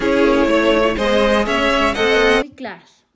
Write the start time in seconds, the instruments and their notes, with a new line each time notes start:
0.00 cello C#4, viola E4, violin G#4 C#5
0.47 cello A3, violin C#5
0.96 cello G#3, viola G#4, violin C5 D#5
1.45 cello C#4, violin C#5 E5
1.94 cello C4, viola A4, violin D#5 F#5